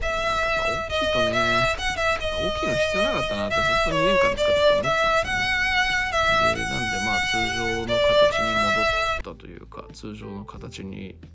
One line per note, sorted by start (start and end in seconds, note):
0.02 0.89 E5
0.89 1.32 D#5
1.32 1.76 E5
1.78 1.96 F#5
1.96 2.18 E5
2.20 3.50 D#5
3.50 3.91 E5
3.91 4.34 C#5
4.37 4.81 D5
4.83 5.24 E5
5.24 6.12 F#5
6.12 6.55 E5
6.55 7.86 F#5
7.88 8.31 D5
8.31 9.19 E5